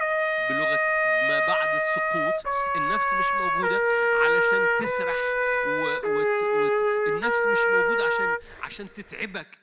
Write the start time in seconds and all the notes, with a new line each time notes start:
0.00 D#5
2.44 C#5
3.62 A#4
4.82 B4
6.03 G#4
7.21 A#4